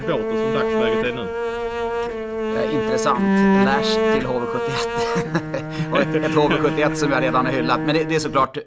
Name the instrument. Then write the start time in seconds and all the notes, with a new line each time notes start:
cello
0.00 A3
1.06 A#3
2.10 A3
3.17 G3
3.68 A3
4.22 A#3
5.24 D#3